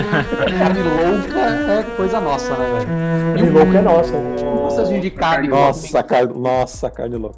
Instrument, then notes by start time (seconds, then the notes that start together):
cello
0.00 G#3
0.23 A#3
0.48 F#3
0.75 B3
1.01 C#4
1.28 D4
1.82 A#3
2.34 B3
2.86 E3
3.40 F#3
3.94 B2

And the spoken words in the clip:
Carne louca é coisa nossa, né, velho? Carne louca é nossa. Um pastelzinho de carne. Nossa, carne, nossa, carne louca.